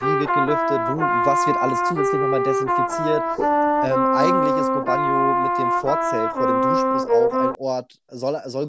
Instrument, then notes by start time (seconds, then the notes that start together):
trombone
0.01 G4
0.27 F4
0.47 E4
0.99 F4
1.95 G4
2.66 F4
2.90 E4
3.40 D4
3.89 C4
4.86 F4
5.86 E4
6.34 C4
7.06 A#3
7.29 C4